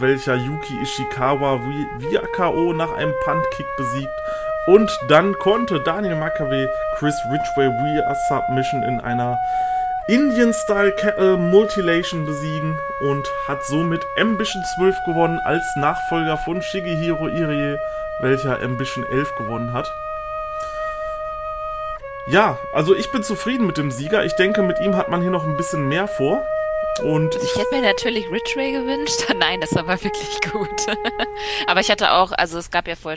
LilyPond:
\new Staff \with { instrumentName = "flute" } { \time 4/4 \tempo 4 = 60 gis'2 ais'4 c''8 cis''8 | dis''4 cis''4 dis''4 f''4~ | f''4 fis''4 dis''2 | cis''2~ cis''8 fis''4.~ |
fis''8 dis''2 cis''4 dis''8~ | dis''2 cis''2 | dis''4 cis''4 dis''4 b'4 | ais'2 gis'2 | }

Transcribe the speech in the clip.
welcher Yuki Ishikawa via K.O. nach einem Punt-Kick besiegt und dann konnte Daniel Makabe Chris Ridgway via Submission in einer Indian-Style Kettle Multilation besiegen und hat somit Ambition 12 gewonnen als Nachfolger von Shigehiro Irie, welcher Ambition 11 gewonnen hat. Ja, also ich bin zufrieden mit dem Sieger. Ich denke, mit ihm hat man hier noch ein bisschen mehr vor. Und also ich hätte mir natürlich Ridgway gewünscht. Nein, das war wirklich gut. Aber ich hatte auch, also es gab ja vorher